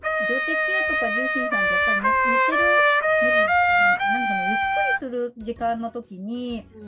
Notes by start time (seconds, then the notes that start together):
0.03 D#5
1.50 D5
2.03 C5
2.51 D5
3.01 D#5
3.47 F5
3.99 G5